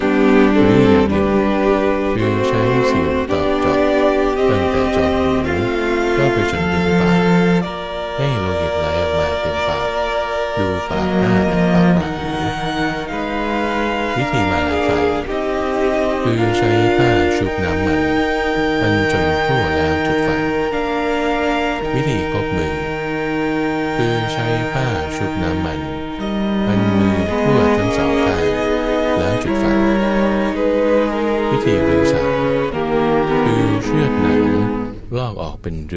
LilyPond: <<
  \new Staff \with { instrumentName = "violin" } { \time 4/4 \tempo 4 = 55 g'8 a'8 b'4 c''4 d''4 | dis''4 f''2 d''4~ | d''2 dis''4 fis''4 | f''2 dis''4 f''4 |
g''2. f''4 | g''1 | dis''2. cis''4 | b'8 ais'8 b'4 ais'4 gis'4 | }
  \new Staff \with { instrumentName = "violin" } { \time 4/4 d'4 g'4 fis'4 g'4~ | g'4 f'4 a'4 ais'4~ | ais'1 | b'4 ais'8 gis'8 g'4 ais'4~ |
ais'1~ | ais'1~ | ais'4 gis'2 ais'4 | gis'2 g'4 dis'4 | }
  \new Staff \with { instrumentName = "viola" } { \time 4/4 b8 c'8 d'4 c'4 d'4 | c'2 f'2~ | f'2 ais4 dis'4~ | dis'4 d'4 dis'4 f'4 |
dis'2. d'4 | dis'1~ | dis'8 cis'8 b8 cis'8 dis'4 e'8 dis'8~ | dis'4 e'8 cis'8 ais8 b16 cis'16 b4 | }
  \new Staff \with { instrumentName = "cello" } { \time 4/4 g2 a4 b4 | c'4 a4 f4 ais4~ | ais2 fis8 f8 dis4 | gis4 ais4 c'4 d'4 |
dis'4 dis2 ais4 | dis1 | g4 gis8 ais8 b4 g4 | gis4 cis4 dis4 gis,4 | }
>>